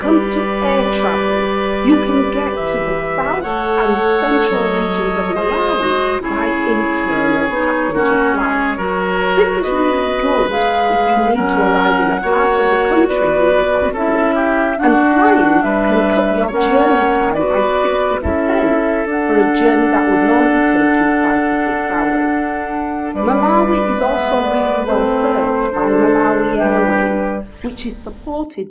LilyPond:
<<
  \new Staff \with { instrumentName = "flute" } { \time 4/4 \tempo 4 = 70 d''2. e''4 | fis''4~ fis''16 dis''2 cis''8.~ | cis''2.~ cis''16 dis''8.~ | dis''16 f''4 fis''2 d''8.~ |
d''16 e''4 fis''4 e''4 fis''8.~ | fis''16 d''4 e''4 fis''4.~ fis''16~ | fis''2. d''4 | e''8 d''8 c''2 b'4 | }
  \new Staff \with { instrumentName = "oboe" } { \time 4/4 b'1 | cis''2~ cis''16 c''4 gis'8.~ | gis'4~ gis'16 fis'8 gis'8 ais'4 b'8.~ | b'4~ b'16 ais'4 cis''4 b'8.~ |
b'16 a'8 g'8 fis'4 b'4 cis''8.~ | cis''16 b'4 a'2~ a'8.~ | a'2. b'4~ | b'2 a'4 g'4 | }
  \new Staff \with { instrumentName = "clarinet" } { \time 4/4 g'1 | a'2~ a'16 gis'8 fis'8 e'8.~ | e'8. dis'8 cis'4 fis'4.~ fis'16~ | fis'16 gis'4 cis'4 fis'4.~ fis'16~ |
fis'16 e'4 d'2 cis'8.~ | cis'16 fis'4 e'4 d'4.~ d'16~ | d'1 | b4 c'4 d'2 | }
  \new Staff \with { instrumentName = "bassoon" } { \time 4/4 g2. e4 | a4~ a16 fis4 gis4 cis8.~ | cis16 cis'8 b8 ais8 gis8 fis4 b8.~ | b16 gis4 fis4 ais4 b8.~ |
b16 cis'4 d'4 g4 ais8.~ | ais16 b4 cis'4 d'4.~ d'16~ | d'2. g4 | gis4 a4 d4 g4 | }
>>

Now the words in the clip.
comes to air travel, you can get to the south and central regions of Malawi by internal passenger flights. This is really good if you need to arrive in a part of the country really quickly. And flying can cut your journey time by 60% for a journey that would normally take you five to six hours. Malawi is also really well served by Malawi Airways, which is supported